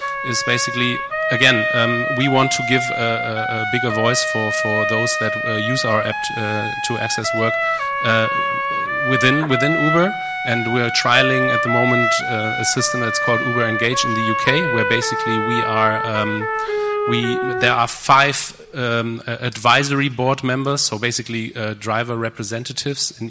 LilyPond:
\new Staff \with { instrumentName = "trumpet" } { \time 4/4 \tempo 4 = 108 cis''2 dis''2 | f''2 fis''4 dis''4~ | dis''2. gis''4~ | gis''4 e''4 cis''2 |
d''4 e''4 fis''2 | d''4 e''4 fis''4 d''4~ | d''4 cis''4 b'4 a'4~ | a'4 b'8 a'8 gis'4 fis'4 | }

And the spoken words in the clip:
Is basically again um, we want to give a, a, a bigger voice for for those that uh, use our app uh, to access work. Uh, within within Uber, and we're trialing at the moment uh, a system that's called Uber Engage in the UK, where basically we are um, we, there are five um, uh, advisory board members, so basically uh, driver representatives in